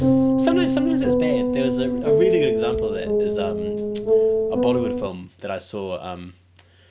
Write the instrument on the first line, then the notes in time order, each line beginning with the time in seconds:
tuba
0.00 C4
1.03 B3
2.03 A3
3.04 G#3
4.05 A3
4.54 B3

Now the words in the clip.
sometimes sometimes it's bad. There was a, a really good example of that is um, a Bollywood film that I saw um,